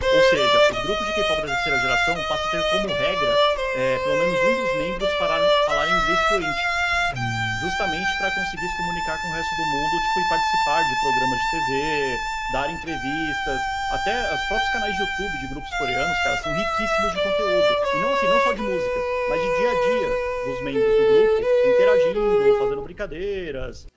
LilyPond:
\new Staff \with { instrumentName = "violin" } { \time 4/4 \tempo 4 = 84 c''8 d''8 dis''4 f''4 dis''4 | d''4 c''2 d''4 | e''4 f''4 g''2 | a''1~ |
a''2 g''2~ | g''2 f''4 e''4 | d''4 cis''4 b'2~ | b'4 a'4 b'4 gis'4 | }